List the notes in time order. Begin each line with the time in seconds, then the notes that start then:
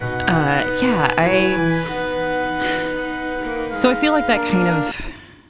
0.00 B2 D#4 B4 F#5
0.61 B3
1.23 F#3 E4 G#5
1.55 E3
1.84 B3 D#4 F#5
3.43 A#3
3.69 G#3 F5
4.30 A#3 D4 A#4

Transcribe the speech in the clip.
uh, yeah, I. So I feel like that kind of.